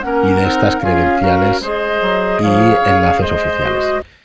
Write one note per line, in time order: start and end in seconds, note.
0.00 0.42 A#3
0.00 0.40 C#4
0.00 0.83 A#4
0.00 0.79 F#5
0.40 0.80 C4
0.40 0.80 D#4
0.79 1.60 C#4
0.79 1.19 F4
0.79 1.22 G#4
0.79 1.59 F5
1.19 1.59 F#4
1.19 1.61 A#4
1.60 2.00 G#3
1.60 3.62 G#4
1.60 2.41 C5
1.60 2.42 D#5
2.01 2.41 F#3
2.42 2.80 F3
2.42 3.21 C#5
2.42 3.21 F5
2.80 3.20 C#3
3.21 4.02 G#3
3.21 4.01 C5
3.21 4.01 D#5
3.62 4.02 F#4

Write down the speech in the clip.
y de estas credenciales y enlaces oficiales.